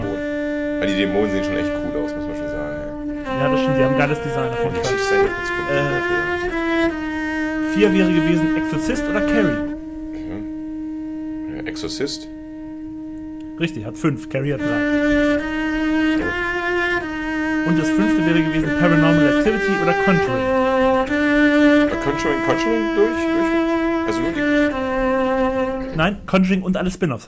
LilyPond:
\new Staff \with { instrumentName = "cello" } { \time 4/4 \tempo 4 = 74 d'1 | c'4 ais4 g'8 f'4. | e'8 dis'2~ dis'8 d'4 | dis'1~ |
dis'2 d'4 dis'4 | f'4 dis'2 d'4 | g'4 c'4 d'4 e'4~ | e'2 d'8 c'4. | }